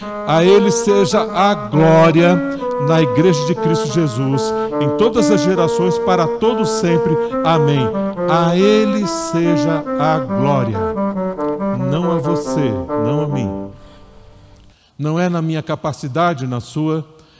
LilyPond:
\new Staff \with { instrumentName = "bassoon" } { \time 4/4 \tempo 4 = 140 gis4 ais4 b8 a8 gis4 | fis4 cis'4 b2~ | b16 a8. gis4 a4 d4 | d'4 ais2 a4 |
ais4 c'8 ais8 a8 g8 f4 | c'4 e'4 d'4 c'4 | g4 a8 g8 fis8 d8 g8 fis8 | e8 d8 c4 d4 g,4 | }